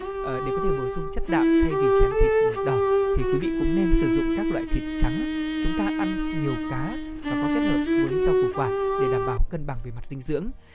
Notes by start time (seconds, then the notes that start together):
0.00 G4
1.28 E4
1.70 G4
2.11 A4
2.55 G4
3.19 F#4
3.41 E4
4.67 D#4
7.24 D4
7.86 E4
8.09 F#4
8.53 G4